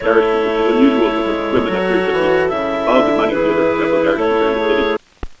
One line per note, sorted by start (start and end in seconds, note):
0.00 1.25 A3
0.00 1.67 E4
0.00 3.33 A4
0.00 2.48 C#5
1.25 1.66 G#3
1.68 2.10 F#3
1.68 2.48 F#4
2.12 2.50 E3
2.48 2.91 C#3
2.48 4.97 E4
2.48 3.30 E5
2.91 3.32 D3
3.30 4.15 E3
3.30 4.15 G#4
3.30 4.13 B4
4.15 4.97 A3
4.15 4.57 A4
4.15 4.97 C#5
4.59 4.97 G#4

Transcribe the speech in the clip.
garrison, which is unusual because women appear to be involved in many of the other rebel garrisons around the city.